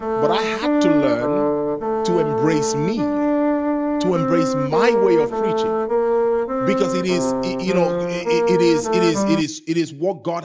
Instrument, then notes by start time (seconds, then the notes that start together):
bassoon
0.00 A3
0.61 D4
1.18 D3
1.80 A3
2.95 D4
4.12 C4
4.70 A#3
5.30 A3
5.87 A#3
6.47 C4
7.06 C3
7.66 F3
8.24 A#3
8.83 A3
9.13 G3